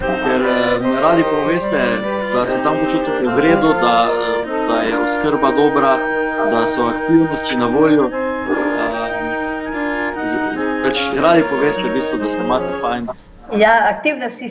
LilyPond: <<
  \new Staff \with { instrumentName = "clarinet" } { \time 4/4 \tempo 4 = 148 c''4 d''4 dis''2 | d''2 c''2 | f''2 d''4 dis''4 | f''4 g''2.~ |
g''1 | gis''2 g''4.~ g''16 gis''16~ | gis''4 fis''4 gis''4 f''8 dis''8 | cis''2 c''4 cis''4 | }
  \new Staff \with { instrumentName = "saxophone" } { \time 4/4 g'8 a'8 b'4 c''2~ | c''4 b'4 g'2 | f'8 g'8 a'4 ais'4 a'4 | ais'1~ |
ais'1 | c''4 ais'2.~ | ais'2 gis'2 | ais'2 gis'2 | }
  \new Staff \with { instrumentName = "cello" } { \time 4/4 dis'4 f'4 g'2~ | g'8 d'8 g'8 f'8 dis'4. d'8 | c'4 f'2 dis'4 | f'4 dis'2.~ |
dis'1~ | dis'4 f'4 dis'2 | f'4 dis'2 cis'8 dis'8 | f'4 dis'2 cis'4 | }
  \new Staff \with { instrumentName = "bassoon" } { \time 4/4 c'2 c8 d8 dis8 f8 | g2 c4 c'8 ais8 | a8 g8 f4 ais4 c'4 | d'4 dis'2 dis4~ |
dis2 dis'4 d'4 | c'4 d'4 dis'2 | d'4 dis'4 c'4 cis'8 c'8 | ais8 gis8 fis8 dis8 gis8 fis8 f8 cis8 | }
>>